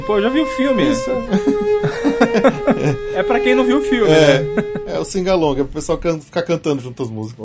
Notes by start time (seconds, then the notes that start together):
0.00 C5
1.28 G#4
1.92 A#4
2.51 G#4